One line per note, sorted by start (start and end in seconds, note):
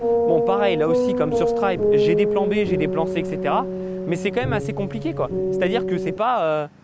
0.00 0.85 A#3
0.85 1.30 B3
1.31 1.75 A#3
1.76 2.65 G#3
2.65 4.42 F#3
4.43 5.29 C#3
5.29 6.17 F#3